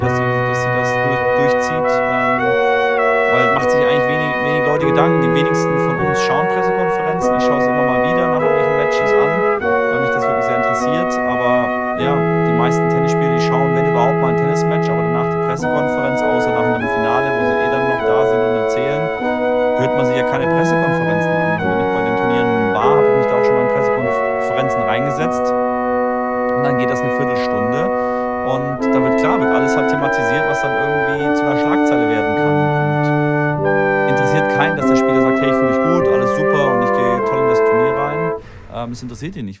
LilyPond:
<<
  \new Staff \with { instrumentName = "trumpet" } { \time 4/4 \tempo 4 = 50 dis''4. e''8 fis''8 e''8 dis''4 | cis''2 dis''4 e''4 | fis''8 e''8 dis''4 e''2~ | e''4 fis''4 gis''4 fis''4~ |
fis''4 gis''4 fis''4 e''4~ | e''4 dis''2. | e''8 fis''8 g''4 fis''2 | g''4 e''4 d''4 c''4 | }
  \new Staff \with { instrumentName = "horn" } { \time 4/4 b'2 cis''4 b'4~ | b'4 ais'4 b'2 | cis''4 b'2.~ | b'4. a'8 gis'4 cis''4 |
b'2 ais'4 b'4 | cis''4 b'2. | a'4 ais'8 a'2~ a'8 | b'4 g'8 c''4 b'8 a'4 | }
  \new Staff \with { instrumentName = "trombone" } { \time 4/4 fis'1 | gis'4 fis'2 gis'4 | fis'2 gis'2~ | gis'4 dis'4 e'2 |
dis'4 e'8 dis'8 cis'4 gis'4 | fis'1 | e'2 d'2~ | d'4 c'8 g'4 f'8 e'4 | }
  \new Staff \with { instrumentName = "tuba" } { \time 4/4 b,4 b4 ais4 b4 | e4 fis4 b4 ais8 gis8 | ais4 b4 e2~ | e4 b4 cis'8 b8 a4 |
b4 e4 fis4 gis4 | ais4 b2. | c'4 cis'4 d'4 d4 | g4 c'4 g4 a4 | }
>>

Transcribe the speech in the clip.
dass sie, dass sie das durch, durchzieht. Ähm, weil macht sich eigentlich wenig, wenig Leute Gedanken. Die wenigsten von uns schauen Pressekonferenzen. Ich schaue sie immer mal wieder nach irgendwelchen Matches an, weil mich das wirklich sehr interessiert. Aber ja, die meisten Tennisspieler, die schauen, wenn überhaupt mal ein Tennismatch, aber danach die Pressekonferenz, außer nach einem Finale, wo sie eh dann noch da sind und erzählen hört man sich ja keine Pressekonferenzen an. Und wenn ich bei den Turnieren war, habe ich mich da auch schon mal in Pressekonferenzen reingesetzt. Und dann geht das eine Viertelstunde. Und da wird klar, wird alles halt thematisiert, was dann irgendwie zu einer Schlagzeile werden kann. Und interessiert keinen, dass der Spieler sagt, hey, ich fühle mich gut, alles super und ich gehe toll in das Turnier rein. Ähm, das interessiert ihn nicht.